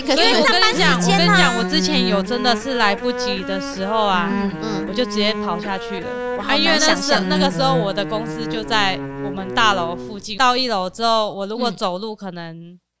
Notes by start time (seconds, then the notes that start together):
0.00 A#3
0.75 F3
1.49 F#3
2.25 G#3
2.62 A#3
2.98 B3
3.39 C#4
3.77 A#3
4.12 G3
4.50 D#3
4.88 G#3
5.66 A#3
6.02 B3
6.42 C#4
7.13 F#3
7.51 E3
7.87 D#3
8.62 C#3
9.38 B2